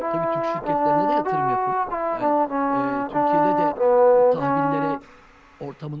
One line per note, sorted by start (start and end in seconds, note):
0.00 0.62 E4
0.63 1.24 D4
1.24 1.87 F#4
1.90 2.20 E4
2.20 2.48 D4
2.48 3.11 C#4
3.12 3.75 D4
3.76 4.38 B3
4.38 5.00 C#4